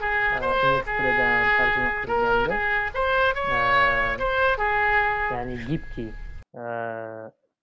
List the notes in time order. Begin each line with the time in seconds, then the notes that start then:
0.00 G#4
0.41 C5
0.86 G#4
2.07 A#4
2.48 G#4
2.94 C5
3.34 C#5
4.19 C5
4.58 G#4